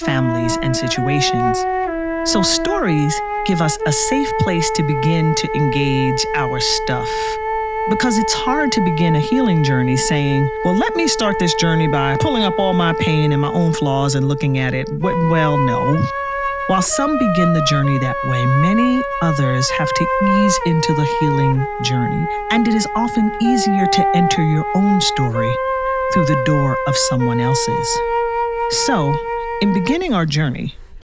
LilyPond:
\new Staff \with { instrumentName = "flute" } { \time 4/4 \tempo 4 = 64 e'4 fis'4 e'4 gis'4 | a'1~ | a'1~ | a'1 |
b'4 cis''4 dis''4 cis''4~ | cis''4 c''4 ais'4 gis'4~ | gis'4 g'4 gis'4 c''4~ | c''4 ais'2. | }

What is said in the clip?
families and situations. So, stories give us a safe place to begin to engage our stuff. Because it's hard to begin a healing journey saying, well, let me start this journey by pulling up all my pain and my own flaws and looking at it. Well, no. While some begin the journey that way, many others have to ease into the healing journey. And it is often easier to enter your own story through the door of someone else's. So, in beginning our journey,